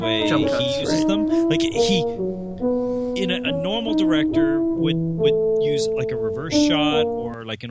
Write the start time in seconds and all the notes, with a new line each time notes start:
0.01 E4
0.19 D#4
0.42 C#4
0.88 D#4
1.29 E4
1.75 A#3
2.17 F#3
2.60 B3
3.45 C#4
3.86 D#4
4.32 E4
4.76 E3
5.18 A3
6.51 D4
6.91 A#3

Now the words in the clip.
way cuts, he uses right. them. Like he in a, a normal director would would use like a reverse shot or like an